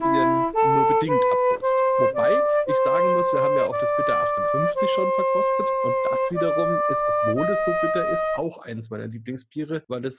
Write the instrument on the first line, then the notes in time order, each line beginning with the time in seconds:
saxophone
0.00 E4
0.53 A4
1.06 B4
1.61 C5
2.13 D5
2.65 C5
3.69 D5
4.74 C5
6.33 D5
7.35 D#5